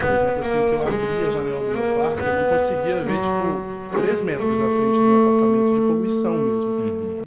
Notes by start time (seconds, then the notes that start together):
0.00 B3
0.42 A#3
0.89 G#3
1.74 A#3
2.19 B3
3.06 F#3
3.97 G#3
4.39 A3